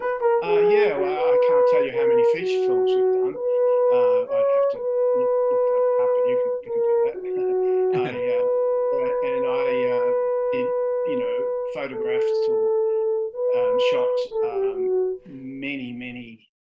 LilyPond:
\new Staff \with { instrumentName = "horn" } { \time 4/4 \tempo 4 = 126 b'8 ais'8 gis'4 fis'8 b'4. | ais'4 fis'2 b'4~ | b'4 cis''4 b'2~ | b'2 ais'4 fis'4~ |
fis'4 b'2.~ | b'1~ | b'4 a'2. | b'2 a'8 g'8 fis'4 | }